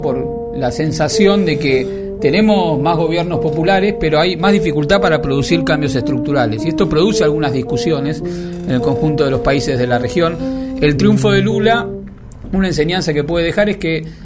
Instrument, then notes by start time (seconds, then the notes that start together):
tuba
0.00 A#3
1.11 A3
1.67 G3
2.18 A3
3.31 A#3
4.39 A3
4.94 A#3
5.48 C4
5.99 D4
6.57 D#4
7.10 A3
7.65 A#3
8.20 F3
8.77 A#3
9.84 B3
10.38 C4
10.94 C3
11.48 G3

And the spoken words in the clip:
Por la sensación de que tenemos más gobiernos populares, pero hay más dificultad para producir cambios estructurales. Y esto produce algunas discusiones en el conjunto de los países de la región. El triunfo de Lula, una enseñanza que puede dejar es que